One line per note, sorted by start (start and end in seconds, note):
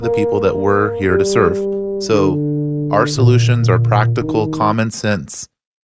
0.01 1.06 A#3
1.08 2.10 G3
2.10 3.15 D3
3.16 4.19 A#2
4.19 4.71 D#3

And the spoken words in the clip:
the people that we're here to serve. So our solutions are practical, common sense